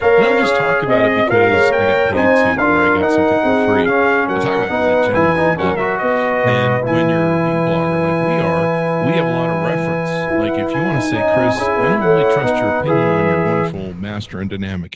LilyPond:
<<
  \new Staff \with { instrumentName = "trumpet" } { \time 4/4 \tempo 4 = 140 f''2 dis''4 f''4 | g''4 gis''4 f''4 fis''4~ | fis''4 f''4 fis''2 | gis''4 fis''8 e''8 dis''2 |
gis''1~ | gis''1~ | gis''8 fis''8 gis''2. | fis''2 e''2 | }
  \new Staff \with { instrumentName = "horn" } { \time 4/4 cis''2 dis''4 f'8 cis''8~ | cis''4 c''4 ais'2 | gis'2 ais'4 b'4~ | b'4 ais'4 b'2~ |
b'1~ | b'1~ | b'2 dis''4 gis'4 | cis''4 b'2. | }
  \new Staff \with { instrumentName = "trombone" } { \time 4/4 ais'4 gis'2 ais'4~ | ais'4 dis'4 f'4 dis'4~ | dis'4 cis'2 dis'4 | e'8 dis'8 cis'8 fis'2~ fis'8 |
e'1~ | e'1~ | e'2 dis'4 e'4~ | e'4 dis'4 gis'2 | }
  \new Staff \with { instrumentName = "tuba" } { \time 4/4 ais8 c'8 cis'4 c'4 ais8 gis8 | ais4 c'4 d'4 dis'4 | c'4 cis'4 fis4 b4 | e4 fis4 b4 b,4 |
e1~ | e1 | e'4. dis'8 cis'8 c'8 cis'8 b8 | a4 b4 e2 | }
>>